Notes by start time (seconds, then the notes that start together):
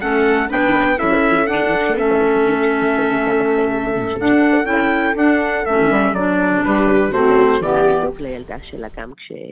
0.00 A3 C#4 A4 F#5
0.48 B3 D4 B4 G5
0.96 C#4 E4 A4 E5
1.47 D4 F#5
1.96 A3 C#4 E5
4.18 D4 F#5
4.64 C#4 E4 G5
5.15 D4 F#5
5.65 A3 C#4 E5
5.90 G3
6.12 F#3 D4 D5
6.64 G3 G4 B4
7.11 A3 C4 F#4 C5
7.60 E3 B3 G4 D5